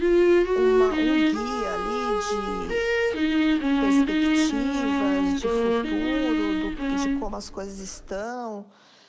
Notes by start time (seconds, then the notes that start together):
0.00 F4
0.45 F#4
0.90 D#4
1.33 G#4
2.69 A#4
3.14 D#4
3.60 C#4
4.07 D#4
4.49 C#4
5.42 A#3
5.84 D#4
6.78 C#4